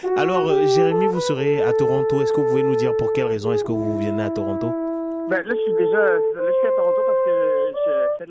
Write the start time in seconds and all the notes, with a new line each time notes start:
0.03 F#4
0.47 G4
0.90 A4
1.13 B4
1.37 A4
3.41 G#4
3.64 E4
5.47 A4
6.36 C5
7.73 D5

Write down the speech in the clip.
Alors, euh, Jérémy, vous serez à Toronto. Est-ce que vous pouvez nous dire pour quelle raison est-ce que vous venez à Toronto? Ben là, je suis déjà, là, je suis à Toronto parce que je fais de